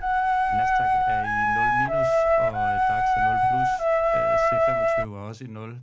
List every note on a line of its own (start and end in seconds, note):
0.00 1.23 F#5
1.23 1.86 G#5
1.87 2.50 E5
2.52 3.78 F#5
3.78 5.04 E5